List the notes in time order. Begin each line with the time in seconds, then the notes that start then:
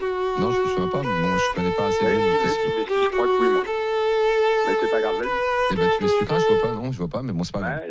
0.00 F#4
1.03 B4
1.56 A4
2.88 G4
3.12 F#4
3.66 A4
5.23 B4
5.76 A4
6.01 G#4
6.28 A4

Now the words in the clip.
Non, je me souviens pas. Mais bon, je connais pas assez de Ouais, monde. si, mais si, mais si, je crois que oui, moi. Mais c'est pas grave, vas-y. Eh ben, tu m'expliqueras. Je vois pas. Non, je vois pas. Mais bon, c'est pas grave.